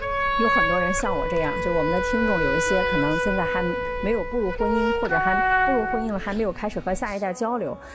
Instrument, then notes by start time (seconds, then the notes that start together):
oboe
0.00 C#5
1.04 B4
4.58 A#4
5.08 F#4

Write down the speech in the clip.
有很多人像我这样，就是我们的听众有一些可能现在还没有步入婚姻，或者还步入婚姻了，还没有开始和下一代交流，